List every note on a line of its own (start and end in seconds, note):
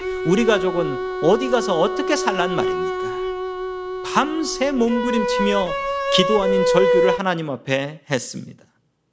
0.00 4.87 F#4
4.88 5.66 B4
5.66 6.41 C#5
6.41 7.19 B4